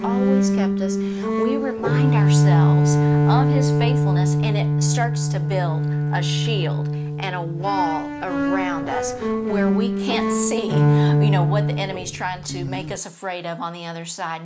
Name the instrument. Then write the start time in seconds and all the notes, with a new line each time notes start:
double bass
0.00 G3
1.22 A3
1.86 D3
7.64 D4
8.25 C#4
8.89 B3
9.20 A3
9.48 G3
10.12 A3
10.71 D3